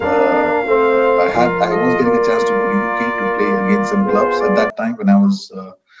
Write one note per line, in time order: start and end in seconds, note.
0.00 0.65 A#3
0.00 0.66 D4
0.00 0.66 A#4
0.00 1.65 F5
0.65 1.33 A3
0.65 1.34 C4
0.65 1.34 C5
1.34 2.01 F3
1.34 4.70 F4
1.34 1.68 A#4
1.69 2.03 A4
1.69 2.03 D#5
2.02 4.04 A#3
2.02 4.01 A#4
2.02 4.06 D5
4.01 4.70 B3
4.01 4.69 G#4
4.01 4.39 C5
4.39 4.70 D5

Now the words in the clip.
Uh, I had I was getting a chance to go to UK to play against some clubs at that time when I was uh,